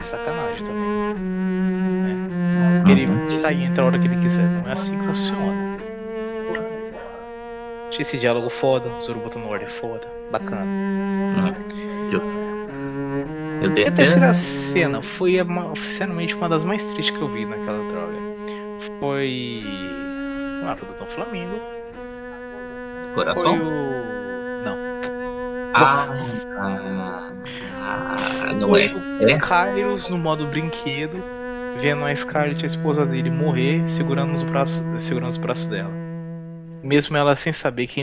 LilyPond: \new Staff \with { instrumentName = "cello" } { \time 4/4 \tempo 4 = 52 ais8 gis8 fis4 f8 dis8 f4 | g4 a4 ais2~ | ais4 g4 gis4 cis8 dis8 | f8 cis8 gis2.~ |
gis4 cis'4 ais4 b4~ | b1 | c'4 cis'8 b8 ais4 b4 | e1 | }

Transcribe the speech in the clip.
sacanagem também. Ele Uhum. sai e entra a hora que ele quiser. Não é assim que funciona. Achei esse diálogo foda, o Zoro botando ordem foda. Bacana. E o E a terceira cena foi, a ma- sinceramente, uma das mais tristes que eu vi naquela droga. Foi. O arco do Tom Flamingo. Foi Coração? o. Não. Ah, ah, não é. o É? Kairos no modo brinquedo, vendo a Scarlet, a esposa dele, morrer, segurando os braços, segurando os braços dela. Mesmo ela sem saber quem